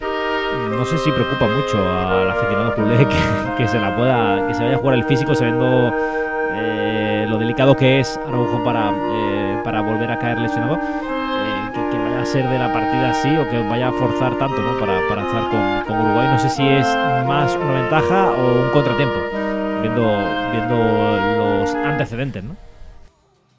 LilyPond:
<<
  \new Staff \with { instrumentName = "flute" } { \time 4/4 \tempo 4 = 87 dis''2. d''4 | dis''4 f''2 g''4~ | g''1 | ais''4. gis''8 g''2 |
gis''2 g''4. gis''8 | ais''2 gis''4 g''4 | f''4. dis''8 d''2 | dis''4 f''2. | }
  \new Staff \with { instrumentName = "oboe" } { \time 4/4 ais'4 c''2 f'4 | ais'4 c''4 ais'2~ | ais'1~ | ais'1 |
c''4 ais'2.~ | ais'4 dis''8 d''8 dis''8 f''8 ais'4 | c''4 ais'8 a'8 ais'2~ | ais'4 c''4 ais'4. gis'8 | }
  \new Staff \with { instrumentName = "clarinet" } { \time 4/4 g'2 gis'4 ais'4 | dis'2 d'4 dis'4~ | dis'1 | f'8 dis'8 f'4 dis'2~ |
dis'4 f'4 dis'2 | f'4 g'4 f'4 dis'4 | c'4 f'2. | dis'2. d'4 | }
  \new Staff \with { instrumentName = "bassoon" } { \time 4/4 dis'4 c'2 ais8 gis8 | g4 gis4 ais4 dis4~ | dis2. dis'4 | d'2 dis'4 d'4 |
c'4 d'4 dis'2 | d'4 c'8 ais8 c'8 d'8 dis'4 | a4 f4 ais4 gis4 | g4 gis4 ais2 | }
>>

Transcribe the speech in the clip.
No sé si preocupa mucho al aficionado culé que, que se la pueda, que se vaya a jugar el físico sabiendo eh, lo delicado que es Araujo para, para volver a caer lesionado. que, que vaya a ser de la partida así o que vaya a forzar tanto ¿no? para, para estar con, con Uruguay. No sé si es más una ventaja o un contratiempo viendo, viendo los antecedentes, ¿no?